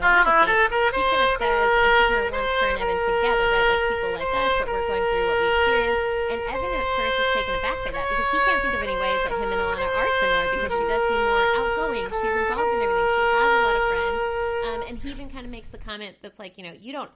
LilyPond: \new Staff \with { instrumentName = "oboe" } { \time 4/4 \tempo 4 = 129 f'8 e'8 a'8 ais'8 c''4 ais'4~ | ais'4 c''4 ais'2~ | ais'4 c''4 ais'2~ | ais'2 c''2~ |
c''4 cis''2 c''4 | ais'4 c''2 ais'4~ | ais'2 a'4 ais'4~ | ais'1 | }